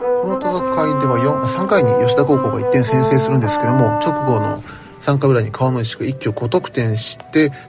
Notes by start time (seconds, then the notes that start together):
0.00 B3
0.26 C4
0.41 D4
0.57 C4
1.71 B3
2.28 C4
2.58 B3
2.85 A3
3.44 D4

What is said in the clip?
この戦いでは4、3回に吉田高校が1点先制するんですけども、直後の 3回裏に川之石が一挙5得点して